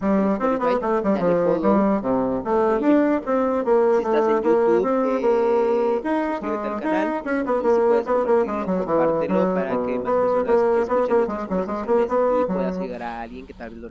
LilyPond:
\new Staff \with { instrumentName = "bassoon" } { \time 4/4 \tempo 4 = 149 g4 c'8 b8 a8 g8 f4 | g4 c4 a4 d'4 | c'4 ais4 a4 ais4 | c'4 ais2 dis'4 |
gis4 dis'4 cis'8 b8 ais4 | b8 ais8 gis8 fis8 e4 fis4 | b,4 b4 ais4 b8 ais8 | gis8 fis8 gis8 ais8 b4 fis4 | }